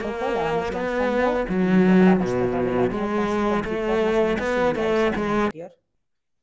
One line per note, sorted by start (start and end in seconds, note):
0.00 0.72 A#3
0.72 1.45 B3
1.49 2.19 F#3
2.19 2.90 B2
2.90 3.63 G#3
3.64 4.37 A3
4.38 4.75 B3
4.75 5.12 A3
5.15 5.51 G#3